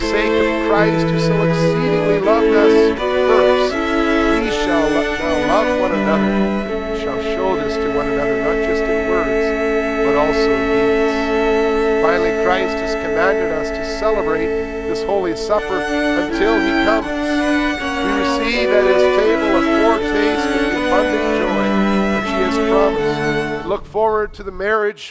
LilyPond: <<
  \new Staff \with { instrumentName = "violin" } { \time 4/4 \tempo 4 = 81 c''4 b'2 a'4 | d''4 e''4 fis''2 | e''1~ | e''1~ |
e''1~ | e''4 fis''4 g''4 fis''4~ | fis''4 d''4 e''4 fis''4~ | fis''4 e''2 fis''4 | }
  \new Staff \with { instrumentName = "violin" } { \time 4/4 a'2 gis'4 e'4 | b'4 a'2 b'4~ | b'4 a'2.~ | a'1~ |
a'1~ | a'2.~ a'8 b'8 | cis''4 b'4. a'4. | b'2 a'2 | }
  \new Staff \with { instrumentName = "viola" } { \time 4/4 e'2~ e'8 d'8 cis'4 | fis'4 e'4 d'2~ | d'4 cis'2.~ | cis'1~ |
cis'1~ | cis'4 d'4 e'4 d'4 | cis'4 fis'4 e'4 d'4~ | d'2 cis'4 a4 | }
  \new Staff \with { instrumentName = "cello" } { \time 4/4 a4 e2 a4 | b4 cis'4 d'4 b4 | g4 a2.~ | a1~ |
a1~ | a4 d'4 cis'4 d'4 | ais4 b4 cis'4 d'8 cis'8 | b8 a8 g4 a4 d4 | }
>>